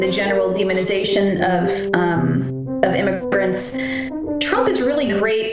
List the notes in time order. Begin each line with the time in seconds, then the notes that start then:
0.00 C4
0.25 A#3
0.53 G#3
1.06 G3
1.34 F3
1.61 G3
2.15 C3
2.66 C4
3.19 B3
3.71 C4
4.10 D#4
4.26 D4
4.54 C4
4.79 B3
5.06 G3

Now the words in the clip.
the general demonization of um, of immigrants. Trump is really great